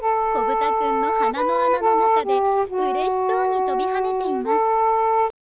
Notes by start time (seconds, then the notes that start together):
0.00 A4
1.35 B4
1.79 A4
2.22 G4
2.67 F#4
4.44 A4